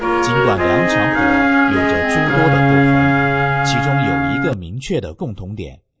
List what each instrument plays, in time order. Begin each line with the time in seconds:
0.00 double bass A#3, clarinet F4, oboe A#4, trumpet C#5
0.31 clarinet F#4
0.56 double bass C4, clarinet F4, oboe G#4, trumpet D#5
0.85 clarinet D#4
1.14 double bass C#4, trumpet F5
1.42 clarinet C#4
1.71 double bass G#3, trumpet D#5
1.99 clarinet C4
2.28 double bass C#3, clarinet C#4, trumpet F5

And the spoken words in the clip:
尽管两场火有着诸多的不同，其中有一个明确的共同点，